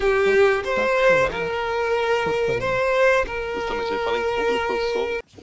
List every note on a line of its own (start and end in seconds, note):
0.00 0.63 G4
0.64 1.29 C5
1.31 2.60 A#4
2.60 3.25 C5
3.26 5.21 A#4